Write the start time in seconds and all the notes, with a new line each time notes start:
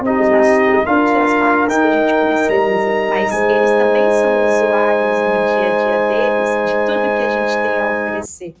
0.00 C4 D#4 G4 D#5
0.85 D4 F4 A#4 F5
1.67 D#4 G5
2.48 G3 A#5
3.30 G#3 C5 G#5